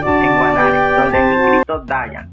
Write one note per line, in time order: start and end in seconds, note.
0.00 0.56 D4
0.00 0.55 F#4
0.00 1.10 D5
0.00 0.56 A5
0.56 1.10 B3
0.56 1.36 G4
0.56 1.10 G5
1.10 1.63 C4
1.10 1.63 C5
1.10 1.63 A5
1.36 1.63 F#4